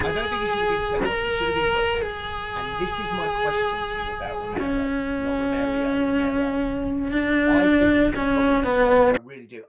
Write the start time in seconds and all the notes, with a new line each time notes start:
0.00 G#4
1.04 A#4
2.01 G#4
4.59 C#4
7.11 D4
8.15 C#4
8.63 B3